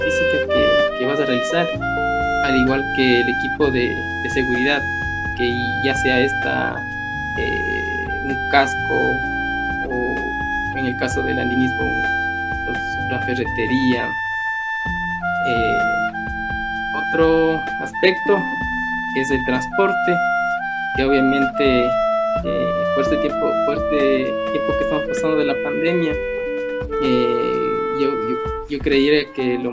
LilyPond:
\new Staff \with { instrumentName = "clarinet" } { \time 4/4 \tempo 4 = 67 c''8 d''8 dis''4 f''4 g''4 | gis''2 g''4. gis''8~ | gis''4 g''2 gis''4 | g''2. a''4~ |
a''4 f''4 g''2 | a''2 f''4 g''8 f''8 | e''4 d''4 e''8 d''8 cis''4 | b'2 a'2 | }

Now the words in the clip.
física que, que, vas a realizar, al igual que el equipo de, de seguridad, que ya sea esta un casco, o en el caso del andinismo, la ferretería. Eh, otro aspecto es el transporte, que obviamente eh, por este tiempo, por este tiempo que estamos pasando de la pandemia, eh, yo, yo, creería que lo